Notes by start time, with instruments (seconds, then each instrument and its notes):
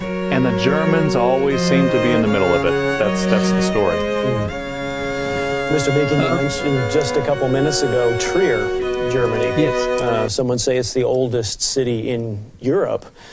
0.00 cello F#3, viola F#4, violin A#4 C#5
1.49 cello F3, violin C5 D#5
1.87 cello D#3
2.21 cello C#3, viola G#4, violin C#5 F5
2.67 violin F#5
2.99 cello F#3, viola A#4, violin D#5
3.74 cello G#3, viola G#4, violin C5
4.48 cello C#3, violin C#5 F5
6.57 cello B3
7.30 cello A#3, viola F#4, violin F#5
8.80 cello B3, violin B4 D#5